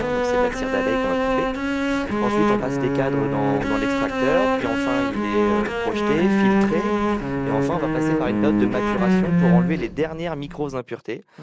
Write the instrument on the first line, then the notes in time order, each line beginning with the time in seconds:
cello
0.00 B3
0.53 C4
1.55 C#4
2.09 G#3
2.59 C#3
3.62 C#4
4.09 C4
4.62 C#4
5.14 G#3
5.66 A#3
5.92 G#3
6.20 G3
6.68 G#3
7.20 C#3
7.73 D#3
8.25 G#2
8.72 G#3
8.98 F#3
9.27 F3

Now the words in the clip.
Hein, donc, c'est de la cire d'abeille qu'on va couper. Ensuite, on passe les cadres dans, dans l'extracteur, puis enfin, il est projeté, filtré, et enfin, on va passer par une période de maturation pour enlever les dernières micro impuretés.